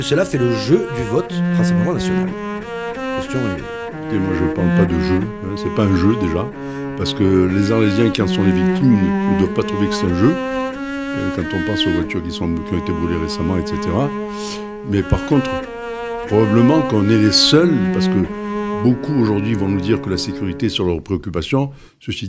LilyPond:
\new Staff \with { instrumentName = "cello" } { \time 4/4 \tempo 4 = 92 cis'8 c'8 ais4 f4 fis8 gis8 | ais8 c'8 cis'8 ais8 dis4 f8 fis8 | gis2 cis4. cis'8~ | cis'8 fis4 g4 gis4 c'8~ |
c'8 cis'4 dis'4 gis4.~ | gis2. cis'8 c'8 | ais4 c'4 cis'4 fis4 | gis4 cis2. | }